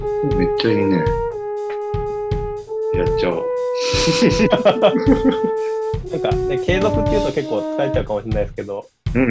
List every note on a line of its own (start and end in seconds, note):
0.00 0.65 G#4
0.65 1.31 A#4
1.31 2.64 G#4
2.67 3.32 A4
3.32 4.65 B4
4.65 5.98 A4
6.03 6.67 F#4
6.67 7.33 D4
7.34 8.00 D#4